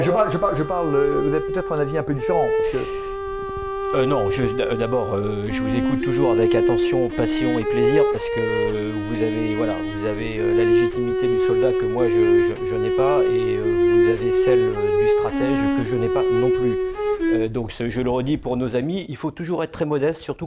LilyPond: \new Staff \with { instrumentName = "viola" } { \time 4/4 \tempo 4 = 110 g'1 | a'4 g'2.~ | g'2 c'4 f'4~ | f'4 dis'4 gis'4 ais'4 |
dis'2. f'4 | fis'2 f'4 fis'4~ | fis'4 f'4 fis'4 gis'4 | cis'4 fis'2 gis'8 e'8 | }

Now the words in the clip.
Je parle, je parle, je parle. euh, Vous avez peut-être un avis un peu différent parce que. Euh, non, d'abord, euh, je vous écoute toujours avec attention, passion et plaisir parce que vous avez, voilà, vous avez euh, la légitimité du soldat que moi je, n'ai pas et euh, vous avez celle du stratège que je n'ai pas non plus. Euh, donc je le redis pour nos amis, il faut toujours être très modeste, surtout